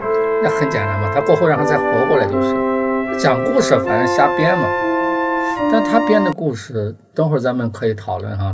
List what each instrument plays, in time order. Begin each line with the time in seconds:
0.00 tuba A3, trombone E4, horn A4, trumpet C5
1.49 tuba B3, trombone D4, horn G4, trumpet D5
2.31 trombone C4, tuba C4, trumpet E5
3.07 trombone G4, horn C5
3.84 tuba F4, trombone F4, trumpet A5
4.80 tuba E4
5.55 tuba D4, horn D5, trumpet A#5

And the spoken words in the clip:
那很简单嘛，他过后让他再活过来就是。讲故事反正瞎编嘛，但他编的故事，等会儿咱们可以讨论哈。